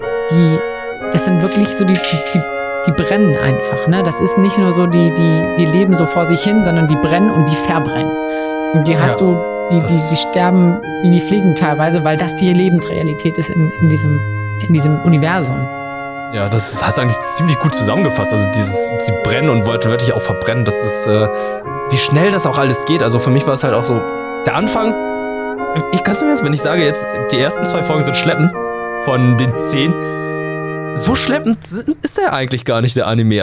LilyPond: <<
  \new Staff \with { instrumentName = "trumpet" } { \time 4/4 \tempo 4 = 61 fis''4~ fis''16 gis''8. f''4 dis''4 | cis''4 dis''4 f''8 fis''8 gis''4 | g''4 f''2 g''4~ | g''4 c''2 f''4~ |
f''4 dis''8 cis''8 dis''4 f''4 | dis''2 cis''2 | fis''2 f''4 dis''4 | f''4 d''4 dis''2 | }
  \new Staff \with { instrumentName = "horn" } { \time 4/4 cis''4 dis''4. cis''8 c''4 | ais'4 gis'2 ais'4~ | ais'4 c''4 ais'2~ | ais'4 gis'2.~ |
gis'2. cis''4~ | cis''4 c''4 gis'2 | ais'4 gis'4. ais'8 c''4~ | c''4 ais'2. | }
  \new Staff \with { instrumentName = "trombone" } { \time 4/4 ais'4 gis'2~ gis'8 fis'8 | f'4 dis'4 cis'8 dis'8 f'4 | dis'2 d'4 dis'4~ | dis'2. cis'4~ |
cis'4 f'4 dis'4 ais'4~ | ais'4 gis'8 fis'8 f'4. dis'8 | cis'4 dis'4 f'8 g'8 gis'4~ | gis'4 f'4 g'2 | }
  \new Staff \with { instrumentName = "tuba" } { \time 4/4 ais4 c'4 cis'4 gis4 | ais4 c'4 cis'4 d'4 | dis'4 gis4 ais4 dis4~ | dis4 gis4 gis,4 cis4~ |
cis4 cis'4 c'4 ais8 gis8 | fis4 gis4 cis4 cis'8 b8 | ais4 c'4 cis'4 gis4 | f4 ais4 dis2 | }
>>